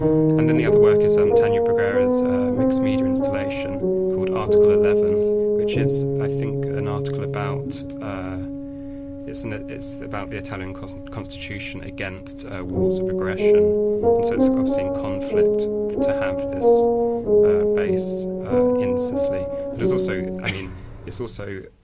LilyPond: \new Staff \with { instrumentName = "tuba" } { \time 4/4 \tempo 4 = 94 dis4 gis4 ais4 b4 | c'4 cis'4 fis4 gis4~ | gis4 cis2. | cis'1~ |
cis'1 | fis4 gis4 ais8 c'8 cis'4 | gis4 cis'4 ais4 gis4 | fis4 b4 cis'4 fis4 | }